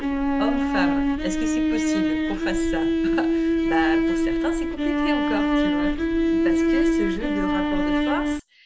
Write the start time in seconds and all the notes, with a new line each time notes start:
0.00 C#4
1.17 D#4
2.38 E4
4.77 D4
5.97 E4
7.21 D4